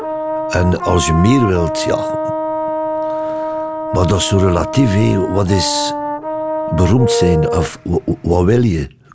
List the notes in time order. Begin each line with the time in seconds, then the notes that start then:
0.00 D#4
0.79 F4
1.52 D#4
5.47 D4
6.21 D#4
6.95 A#3